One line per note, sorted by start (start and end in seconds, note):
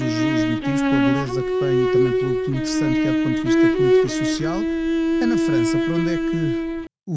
0.00 0.61 D#4
0.62 1.25 C#4
1.27 2.52 F#4
2.53 3.45 D#4
3.45 3.74 E4
3.74 4.05 F#4
4.07 4.38 D#4
4.40 6.87 E4